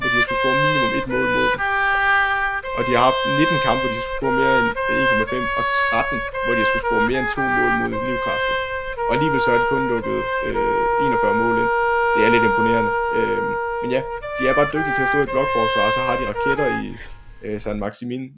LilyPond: \new Staff \with { instrumentName = "oboe" } { \time 4/4 \tempo 4 = 114 d''8 c''4. b'4 g'4~ | g'4 c''2. | ais'4 c''4 cis''2 | c''4 ais'8 gis'8 g'4 c''4~ |
c''4 ais'2 c''4 | ais'1~ | ais'2. d''4 | g'4 c''2 ais'8 gis'8 | }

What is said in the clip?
hvor de har skulle score minimum et mål mod dem og de har haft 19 kampe, hvor de skulle score mere end 1,5, og 13, hvor de skulle score mere end to mål mod Newcastle. og alligevel så har de kun lukket øh, 41 mål ind. Det er lidt imponerende. Øh, men ja, de er bare dygtige til at stå i blokforsvar, og så har de raketter i øh, San Maximin